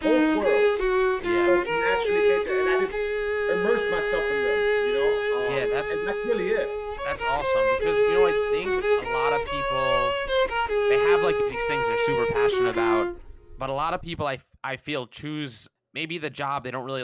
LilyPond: \new Staff \with { instrumentName = "violin" } { \time 4/4 \tempo 4 = 146 dis'4 gis'4 fis'4 f'4 | ais'4 gis'4 fis'4 gis'4~ | gis'1~ | gis'1~ |
gis'4 cis''8 ais'8 c''4 gis'4~ | gis'4 fis'8 gis'8 ais'4 cis''4~ | cis''4 c''8 ais'8 gis'2 | ais'2 gis'8 fis'8 f'4 | }